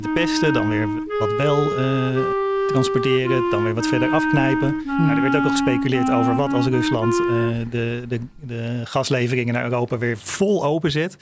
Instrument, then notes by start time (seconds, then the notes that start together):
clarinet
0.00 D#4
1.06 G#4
2.12 G4
3.22 F4
3.75 D#4
4.84 C#4
5.90 C4
6.42 C#4
6.69 D#4
6.98 F4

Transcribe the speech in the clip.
te pesten. Dan weer wat wel uh, transporteren, dan weer wat verder afknijpen. Mm. Nou, er werd ook al gespeculeerd over wat als Rusland uh, de, de, de gasleveringen naar Europa weer vol openzet.